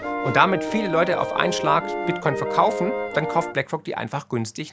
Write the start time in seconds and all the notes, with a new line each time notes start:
0.00 D4 F4 A#4 F5
0.45 D#4 G5
0.69 D4
0.90 C4 C5
1.11 A#3
1.35 G#3
1.57 G3
1.77 G#3 D4 F4 F5
2.02 F3
2.22 G3 D#4 A#4 D#5
2.45 F5
2.66 G#3 C5
3.10 A#3 D4 A#4
3.32 F4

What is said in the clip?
und damit viele Leute auf einen Schlag Bitcoin verkaufen, dann kauft BlackRock die einfach günstig